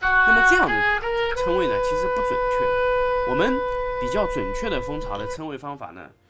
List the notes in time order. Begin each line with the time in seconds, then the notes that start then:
0.01 F#4
0.66 G#4
1.01 A#4
1.35 B4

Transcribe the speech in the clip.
那么这样的称谓呢，其实不准确的。我们比较准确的蜂巢的称谓方法呢，